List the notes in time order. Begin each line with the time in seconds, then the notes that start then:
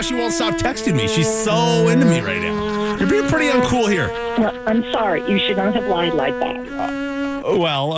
0.00 E4
0.73 A3
1.48 E3
2.24 G#3
2.97 C#4
3.33 B3
3.69 A#3
4.44 B3
6.68 C#4